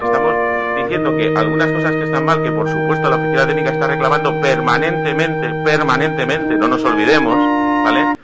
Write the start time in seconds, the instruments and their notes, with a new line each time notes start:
0.00 tuba A#3, trombone F4, horn A#4, trumpet D5
0.89 tuba D#3, trombone D#4, trumpet D#5
2.64 trumpet G5
6.40 tuba D#4
6.83 trumpet G#5
7.27 tuba D4, trombone F4, trumpet A#5